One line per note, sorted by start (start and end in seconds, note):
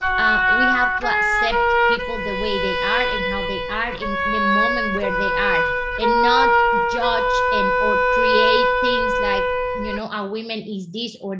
0.00 1.00 F#4
1.02 1.51 G#4
1.51 1.97 A#4
1.97 3.98 B4
4.00 5.00 C#5
5.01 6.01 B4
6.01 7.00 A#4
7.00 10.00 B4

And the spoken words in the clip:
uh, we have to accept people the way they are and how they are in the moment where they are, and not judge and or create things like you know a women is this or